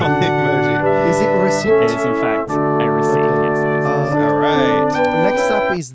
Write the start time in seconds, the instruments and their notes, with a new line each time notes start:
0.00 tuba D3, trombone D4, horn F#4, trumpet F#5
0.80 tuba G3, horn B4, trumpet E5
1.64 tuba A3, trombone C#4, horn A4
2.06 horn E4
2.46 tuba D3, trombone A3, horn F#4, trumpet D5
4.10 tuba D4, trombone D4, horn A4
4.54 tuba C4
4.93 tuba B3, horn B4, trumpet G5
5.34 tuba C#4, trombone E4